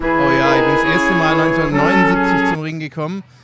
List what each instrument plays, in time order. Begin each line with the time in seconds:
0.00 bassoon E3, clarinet E4, oboe G#4, flute B4
0.42 bassoon D#3
0.84 bassoon C#3, flute C#5
1.28 bassoon E3
1.70 bassoon F#3, clarinet C#4, flute A4, oboe A4
2.14 oboe G#4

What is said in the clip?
oh ja, ich bin das erste Mal 1979 zum Ring gekommen